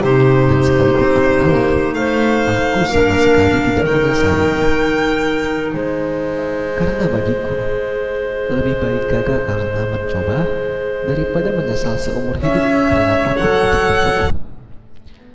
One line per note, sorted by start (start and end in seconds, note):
0.00 0.95 C3
0.00 2.89 D#4
0.00 1.94 G4
0.00 1.94 C5
1.00 1.47 C4
1.47 1.93 A#3
1.93 2.87 A3
1.93 2.88 C5
1.93 3.84 F5
2.87 3.82 A#3
2.87 3.86 D4
2.87 5.73 A#4
3.82 5.73 D#3
3.82 6.70 D#4
3.82 5.74 G5
5.73 12.41 G#3
5.73 12.39 C5
5.73 12.41 D#5
6.70 13.36 G#4
12.41 13.36 C#4
12.41 14.30 C#5
12.41 13.36 E5
13.36 14.30 F#3
13.36 14.30 A4
13.36 14.30 F#5